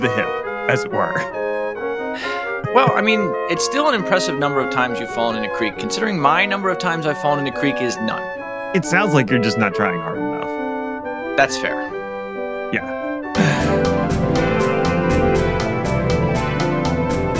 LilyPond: <<
  \new Staff \with { instrumentName = "trumpet" } { \time 4/4 \tempo 4 = 136 dis''4 f''4 ais''4 gis''4 | fis''4 f''4 dis''4 f''8 dis''8 | cis''4 dis''4 f''4 fis''4 | gis''4 fis''2. |
a''4 gis''4 a''4 gis''4 | fis''4 e''4 cis''4 fis''4~ | fis''4 g''4 a''4 g''4~ | g''2 a''4 g''4 | }
  \new Staff \with { instrumentName = "horn" } { \time 4/4 b'2 cis''4 c''4 | ais'4 gis'8 ais'8 c''2 | ais'4 gis'2 cis''8 b'16 ais'16 | b'4 ais'4 b'4 cis''8 b'8 |
cis''4 d''4 cis''2 | a'4 b'4 a'2~ | a'4 b'4 c''4 b'4 | d''4 e''4 d''2 | }
  \new Staff \with { instrumentName = "trombone" } { \time 4/4 fis'4 gis'4 fis'8 f'8 dis'4 | cis'8 dis'8 f'8 g'8 gis'8 fis'8 f'4~ | f'4 dis'4 cis'4. fis'8~ | fis'8 f'8 cis'4 dis'4 fis'4~ |
fis'2. e'4 | d'4 b4 e'4 d'4~ | d'4. g'4 fis'8 g'4~ | g'4 c''4 fis'4 b'4 | }
  \new Staff \with { instrumentName = "tuba" } { \time 4/4 b8 ais8 gis4 fis4 gis4 | ais8 c'8 cis'4 gis4 a4 | ais4 c'4 cis'8 c'8 ais8 gis16 fis16 | cis'4 fis4 b4 ais4 |
fis4 b4 fis4 cis'4 | d'4 gis4 a4 d'4 | c'4 b8 e'8 c'8 d'8 g4 | b4 c'8 d'4. g4 | }
>>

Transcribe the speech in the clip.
the hip, as it were. Well, I mean, it's still an impressive number of times you've fallen in a creek, considering my number of times I've fallen in a creek is none. It sounds like you're just not trying hard enough. That's fair. Yeah.